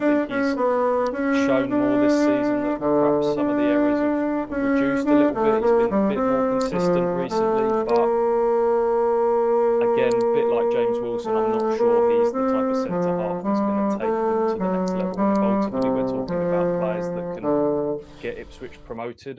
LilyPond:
\new Staff \with { instrumentName = "bassoon" } { \time 4/4 \tempo 4 = 107 d'8 cis'8 b4 cis'4 d'4~ | d'4 d4 d'2 | cis'4 d'8 a8 ais8 g8 c'4 | f4 a4 ais2~ |
ais1 | a4 ais4 c'4 f4 | g4 a4 fis4 g4 | c4 f2 d4 | }